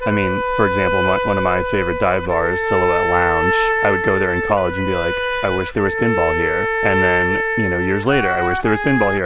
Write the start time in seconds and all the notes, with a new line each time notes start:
0.00 B4
2.29 A4
4.55 B4
5.75 A4
8.07 F#4
8.63 G#4